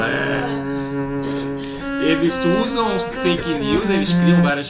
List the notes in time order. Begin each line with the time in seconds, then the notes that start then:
0.00 C#3
1.80 C#4
2.28 C4
2.67 A#3
3.15 C4
3.39 A#3
3.59 G#3
3.83 G3
4.06 F3